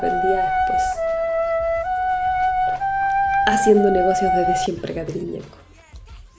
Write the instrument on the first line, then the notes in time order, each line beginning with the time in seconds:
flute
0.00 F#5
0.95 E5
1.83 F#5
2.79 G5
3.73 F#5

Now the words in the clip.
vendía después. Haciendo negocios desde siempre, Catriñaco.